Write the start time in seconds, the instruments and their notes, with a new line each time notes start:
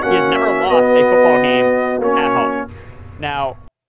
0.00 tuba A#3, trombone C#4, horn F#4, trumpet F#5
0.34 trumpet E5
0.69 trombone B3, tuba B3, trumpet D#5
1.98 tuba A#3, trombone C#4, trumpet C#5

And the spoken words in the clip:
He has never lost a football game at home. Now,